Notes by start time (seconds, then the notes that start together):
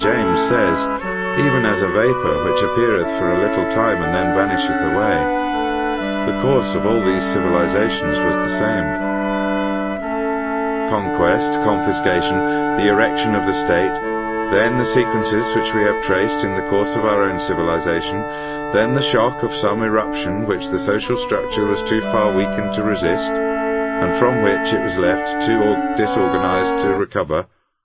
0.00 A3 C#4 E4 A4
0.47 G#3 B4
0.98 F#3 F#4 A4 C#5
2.00 B3 B4 D5
2.98 C#4 E4 A4 E5
4.00 D4 F#5
4.48 C#4
4.99 B3 B4
5.51 A3
5.96 G3 E5
7.00 C#4 A4
7.98 F#3 D4 D5
8.50 E5
8.99 G3 B4
9.97 A3 C#4 A4
10.98 D3 D4 F#5
13.99 A3 E4 C#5
15.99 D4 F#5
18.02 D3
20.01 D4
20.51 C#4
21.01 B3 B4
21.49 A3
21.99 G3 E5
22.99 A3 C#4 A4
25.00 D4 F#5
25.49 C#4
25.99 B3 C#4 C#5
26.49 A#3